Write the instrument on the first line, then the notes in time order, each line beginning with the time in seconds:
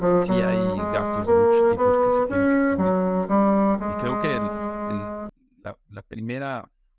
bassoon
0.00 F3
0.27 F#3
0.76 G#3
1.25 A#3
1.76 B3
2.29 C#4
2.77 F#3
3.28 G3
3.79 G#3